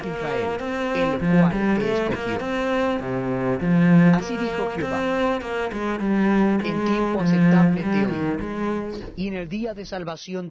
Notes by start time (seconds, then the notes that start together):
0.00 A#3
0.59 C4
1.20 F3
1.52 G3
1.80 A3
2.14 A#3
2.39 C4
3.00 C3
3.60 F3
4.19 A#3
4.81 C4
5.41 A#3
5.72 G#3
5.99 G3
6.61 G#3
7.18 F3
7.82 G3
8.08 D#3
8.40 G#3